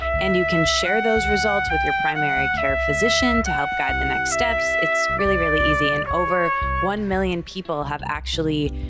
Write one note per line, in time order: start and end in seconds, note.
0.00 0.85 E5
0.85 1.70 F#5
1.70 2.13 G5
2.15 2.57 F#5
2.57 3.43 E5
3.45 4.31 F#5
4.31 5.18 E5
5.18 6.05 D5
6.06 6.92 C#5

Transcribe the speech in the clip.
And you can share those results with your primary care physician to help guide the next steps. It's really, really easy. And over 1 million people have actually